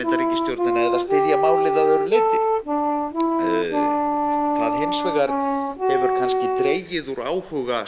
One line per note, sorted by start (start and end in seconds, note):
0.00 0.52 E4
0.53 1.05 F4
1.05 2.08 G4
2.08 2.61 A4
2.62 3.11 D4
3.11 3.64 E4
3.68 5.22 D4
5.22 5.75 C#4
5.76 6.80 F#4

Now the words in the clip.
myndar ríkistjórnina eða styðja málið að öru leiti. E, það hins vegar hefur kannski dreigið úr áhuga